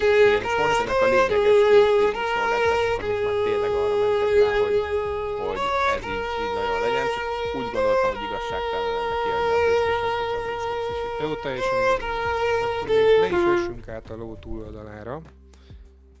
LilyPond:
\new Staff \with { instrumentName = "violin" } { \time 4/4 \tempo 4 = 140 gis'4 ais'4 c''4 gis'4~ | gis'4 ais'2 gis'4~ | gis'1~ | gis'4 cis''4 ais'2~ |
ais'2 c''4 ais'4~ | ais'1~ | ais'2. c''4 | ais'2 a'4 f'4 | }